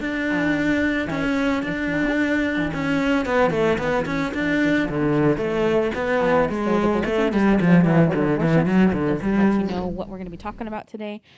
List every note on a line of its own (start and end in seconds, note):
0.00 1.08 D4
1.10 1.62 C#4
1.62 2.71 D4
2.73 3.25 C#4
3.25 3.50 B3
3.50 3.77 A3
3.78 4.05 B3
4.05 4.32 C#4
4.34 4.88 D4
4.88 5.37 D3
5.37 5.91 A3
5.95 6.49 B3
6.49 7.03 G#3
7.05 7.32 A3
7.32 7.59 G3
7.60 7.84 F3
7.84 8.11 E3
8.14 8.40 D3
8.40 8.65 E3
8.65 8.92 F#3
8.92 9.19 D3
9.22 9.76 G3